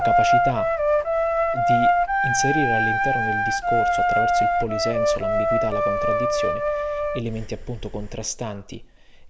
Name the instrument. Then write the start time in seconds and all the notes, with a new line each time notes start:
flute
0.00 F5
0.54 E5
0.77 D5
1.04 E5
1.54 F5
2.06 G5
3.61 F5
4.68 E5
4.92 D5
5.19 E5
5.70 D5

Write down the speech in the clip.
capacità di inserire all'interno del discorso, attraverso il polisenso, l'ambiguità, la contraddizione, elementi appunto contrastanti